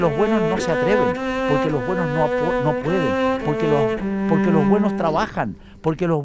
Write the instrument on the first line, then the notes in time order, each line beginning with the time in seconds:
cello
0.00 A3
0.59 B3
1.15 C4
1.70 B3
2.86 C4
3.40 A3
4.00 G3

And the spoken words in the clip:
los buenos no se atreven, porque los buenos no, no pueden, porque los, porque los buenos trabajan, porque los